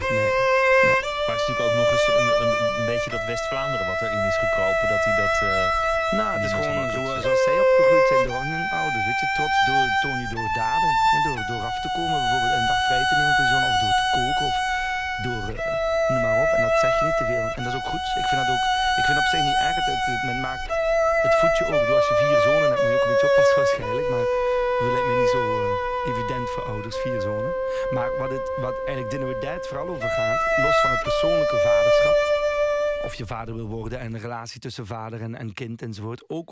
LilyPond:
\new Staff \with { instrumentName = "violin" } { \time 4/4 \tempo 4 = 58 c''4 d''2 e''4~ | e''2. c''4 | g''2 a''4 fis''4~ | fis''2. e''4~ |
e''4 fis''2. | e''4 d''4 cis''4 b'4~ | b'2 c''2~ | c''4 e''4 d''2 | }